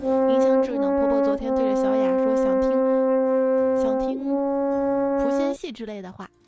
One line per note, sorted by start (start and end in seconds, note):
0.00 0.68 C4
0.68 1.38 C#4
1.38 4.17 C4
4.18 5.56 C#4